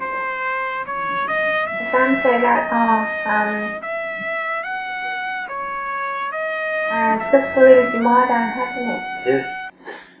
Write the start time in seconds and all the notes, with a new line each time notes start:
0.00 C5
0.86 C#5
1.27 D#5
1.66 E5
2.54 D#5
3.81 E5
4.63 F#5
5.48 C#5
6.31 D#5
7.19 E5
8.01 F#5